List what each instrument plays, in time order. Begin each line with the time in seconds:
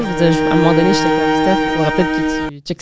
0.00 cello D#3, viola D#4, violin A#4 G5
1.68 cello D#4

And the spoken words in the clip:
Je veux dire, à un moment donné, j'étais comme, Steph, faudrait peut-être que tu checkes